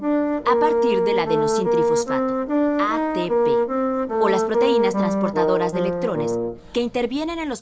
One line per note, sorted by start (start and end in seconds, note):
0.00 0.41 D4
0.44 1.24 A#3
1.24 1.63 A3
1.63 2.04 A#3
2.05 2.46 C4
2.47 2.88 D4
2.88 3.27 D#4
3.27 3.67 A#3
3.67 4.07 C4
4.08 4.49 A3
4.52 4.92 A#3
4.92 5.32 G3
5.32 5.71 D#3
5.71 6.12 F3
6.12 6.53 A#2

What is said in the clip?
a partir del adenosín trifosfato, ATP, o las proteínas transportadoras de electrones que intervienen en los